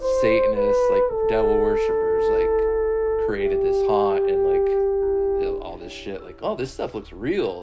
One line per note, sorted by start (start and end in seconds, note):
0.00 0.55 C5
0.55 1.09 B4
1.09 3.36 A4
3.38 5.64 G4